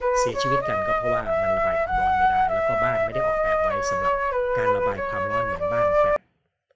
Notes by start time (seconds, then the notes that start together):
0.00 B4
0.33 C#5
0.61 D#5
1.24 E5
1.86 F#5
2.48 E5
3.11 D#5
3.70 C#5
4.31 B4
4.96 C#5
5.59 D5